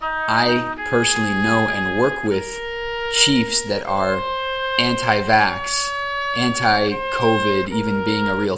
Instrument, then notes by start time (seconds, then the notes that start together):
oboe
0.00 D#4
0.77 G#4
2.29 A#4
3.85 C5
5.37 C#5
6.90 C5
7.70 A#4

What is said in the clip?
I personally know and work with chiefs that are anti vax, anti COVID, even being a real